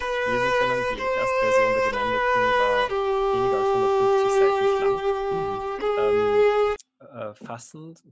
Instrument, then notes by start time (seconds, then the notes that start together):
violin
0.00 B4
0.98 C5
1.93 B4
2.89 G4
5.80 G#4